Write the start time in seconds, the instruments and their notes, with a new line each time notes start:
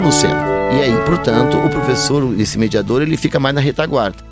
0.00 tuba D3, trombone D4, horn F#4, trumpet F#5
0.41 tuba G3, horn B4, trumpet E5
0.86 tuba A3, trombone C#4, horn A4
1.28 tuba D3, trombone D4, trumpet F#5
1.72 trombone C#4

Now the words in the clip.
no centro. E aí, portanto, o professor, esse mediador, ele fica mais na retaguarda.